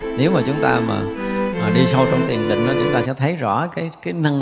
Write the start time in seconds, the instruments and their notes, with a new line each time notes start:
0.00 cello A3, viola C4, violin E4 A4
1.15 cello G3, viola B3, violin B4
1.52 cello F3, viola A3, violin A4 C5
1.92 cello E3, viola C4
2.30 cello D3, viola F4, violin B4 D5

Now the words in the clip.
Nếu mà chúng ta mà à, đi sâu trong thiền định đó chúng ta sẽ thấy rõ cái cái năng